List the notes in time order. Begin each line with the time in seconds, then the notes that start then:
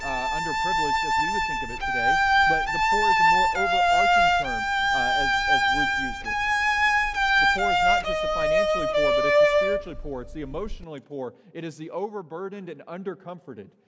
0.00 A5
1.80 G5
2.66 A5
3.55 F5
4.44 G5
6.24 G#5
7.14 G5
7.58 F5
8.04 D#5
8.93 D5